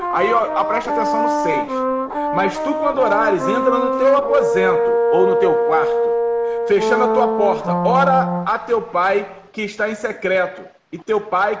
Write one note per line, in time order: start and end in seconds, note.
0.00 0.42 F4
0.43 0.85 D#4
0.87 1.66 D4
1.66 2.09 C4
2.13 2.53 D4
2.53 2.95 D#4
2.96 3.37 D4
3.37 4.22 C4
4.24 6.75 A#3
6.75 7.59 A3
7.64 8.48 F3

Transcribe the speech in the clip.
Aí ó, presta atenção no 6. Mas tu, quando orares, entra no teu aposento ou no teu quarto, fechando a tua porta, ora a teu pai que está em secreto, e teu pai